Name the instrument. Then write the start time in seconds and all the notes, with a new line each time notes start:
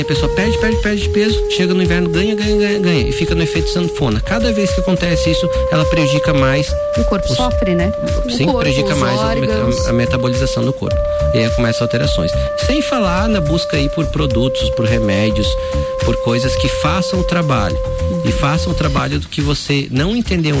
horn
0.00 A#4
0.86 G#4
4.20 C#5
5.02 C5
6.67 D5
8.36 C5
10.85 D5
14.20 C5